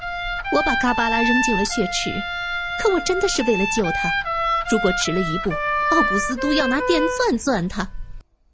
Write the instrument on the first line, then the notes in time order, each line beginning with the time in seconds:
oboe
0.00 F5
0.44 G5
0.86 A5
1.69 F5
3.39 A5
3.83 G5
4.24 E5
4.64 F5
5.04 E5
5.49 D5
6.36 C5
6.78 B4